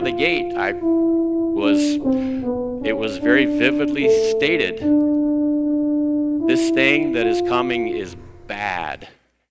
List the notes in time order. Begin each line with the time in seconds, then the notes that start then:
0.00 F4
0.80 E4
1.60 D4
2.03 C4
2.42 B3
2.80 C#4
3.20 D4
4.00 A3
4.81 D4
6.40 E4
7.19 F4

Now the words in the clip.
of the gate. I was it was very vividly stated this thing that is coming is bad,